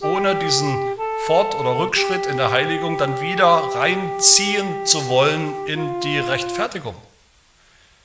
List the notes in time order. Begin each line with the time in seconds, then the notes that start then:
0.00 G4
0.96 A4
1.91 G4
5.71 F4